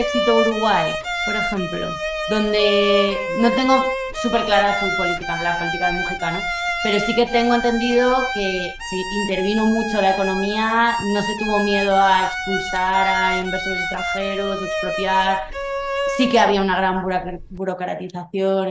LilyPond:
\new Staff \with { instrumentName = "violin" } { \time 4/4 \tempo 4 = 116 d''4 dis''4 f''4 dis''4~ | dis''4 d''4 c''2 | dis''4 f''4 g''2 | f''2 g''2~ |
g''4 ais''4 gis''2~ | gis''4 ais''4 gis''4 fis''4~ | fis''4 f''4 fis''4 f''8 dis''8~ | dis''2 cis''2 | }